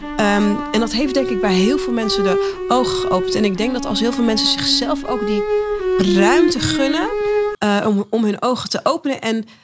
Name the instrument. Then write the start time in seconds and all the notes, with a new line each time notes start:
viola
0.01 D4
1.03 F#4
2.01 G4
2.55 F#4
3.56 C#4
5.04 G#4
5.79 F#4
6.04 F4
6.56 D#4
7.06 G#4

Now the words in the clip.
Um, en dat heeft denk ik bij heel veel mensen de ogen geopend. En ik denk dat als heel veel mensen zichzelf ook die ruimte gunnen uh, om, om hun ogen te openen en